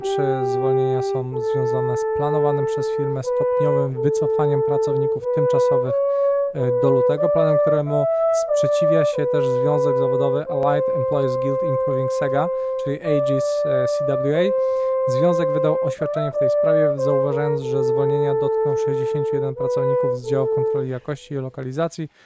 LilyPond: \new Staff \with { instrumentName = "horn" } { \time 4/4 \tempo 4 = 92 g'2 a'2~ | a'4 b'4 a'2 | b'4 cis''4 b'4 d''4 | e''4 d''4 b'2 |
c''1 | d''2 c''2~ | c''8 d''16 e''16 d''4 c''8 ais'8 a'4~ | a'2 b'4 a'4 | }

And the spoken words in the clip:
czy zwolnienia są związane z planowanym przez firmę stopniowym wycofaniem pracowników tymczasowych e, do lutego, planem któremu sprzeciwia się też Związek Zawodowy Allied Employees Guild Improving Sega, czyli AGIS e, CWA. Związek wydał oświadczenie w tej sprawie, zauważając, że zwolnienia dotkną 61 pracowników z działów kontroli jakości i lokalizacji,